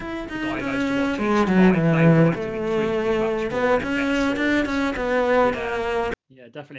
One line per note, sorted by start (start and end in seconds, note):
0.00 0.28 E4
0.28 0.57 D#4
0.60 1.18 C#4
1.18 1.47 G#3
1.47 1.73 F#3
1.73 2.32 E3
2.34 3.51 A3
3.51 3.80 B3
3.83 4.36 C#4
4.36 4.65 D4
4.65 4.94 C#4
4.96 5.53 B3
5.53 6.11 A#3